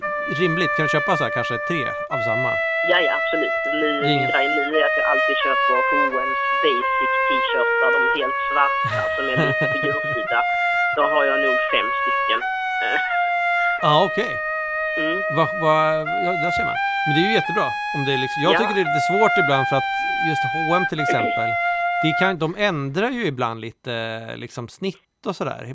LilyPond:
\new Staff \with { instrumentName = "trumpet" } { \time 4/4 \tempo 4 = 86 d''2. e''4~ | e''4.~ e''16 f''4 dis''4 cis''16~ | cis''16 c''8 cis''4 c''4 ais'4 cis''16~ | cis''8. dis''2 f''4 dis''16~ |
dis''8. cis''4 fis''4 f''4 dis''16~ | dis''2. f''4 | g''4 gis''2 f''4 | g''2 f''2 | }